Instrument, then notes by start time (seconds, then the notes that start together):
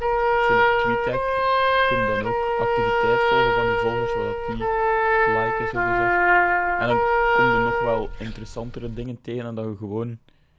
oboe
0.00 A#4
1.11 C5
2.24 A#4
4.59 A4
5.74 F4
6.88 A#4